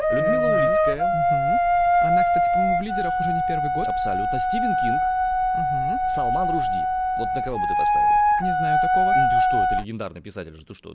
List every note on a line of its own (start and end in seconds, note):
0.00 0.94 D#5
0.97 2.81 F5
2.81 7.50 F#5
7.53 8.40 G#5
8.40 9.81 F#5